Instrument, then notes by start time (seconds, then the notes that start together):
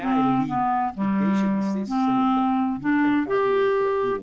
clarinet
0.00 C4
0.46 B3
0.94 G3
1.87 C4
2.80 D4
3.27 G4